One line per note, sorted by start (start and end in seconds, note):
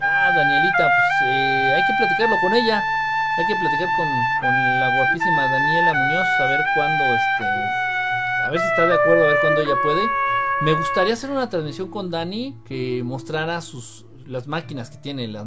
0.00 0.73 G5
0.73 1.09 F5
1.09 2.19 G5
2.19 4.41 A5
4.42 5.16 G5
5.19 5.93 A5
5.93 6.66 F#5
6.66 7.40 G5
7.40 8.51 F#5
8.54 8.90 E5
8.90 9.64 D5
9.65 11.13 C#5